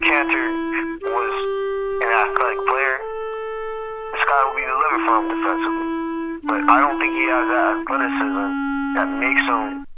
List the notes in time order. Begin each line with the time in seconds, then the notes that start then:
0.00 E4
1.00 G4
2.95 A4
4.91 E4
6.42 D4
6.86 E4
7.88 C#4